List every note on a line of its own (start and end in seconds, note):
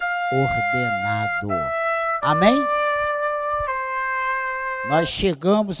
0.00 1.46 F5
1.48 2.21 E5
2.21 3.67 D5
3.67 5.11 C5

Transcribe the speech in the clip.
ordenado. Amém? Nós chegamos